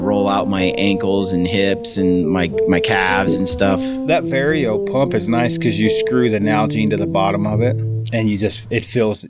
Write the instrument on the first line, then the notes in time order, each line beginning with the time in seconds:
tuba
0.00 C4
0.57 A#3
1.96 A3
2.21 G3
2.52 A3
3.08 B3
3.63 C4
4.18 E3
4.48 F3
4.70 G3
5.03 F3
5.27 E3
5.82 A3
6.39 D3
6.94 E3
7.53 A2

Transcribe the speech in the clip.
roll out my ankles and hips and my my calves and stuff. That Vario pump is nice because you screw the Nalgene to the bottom of it and you just it fills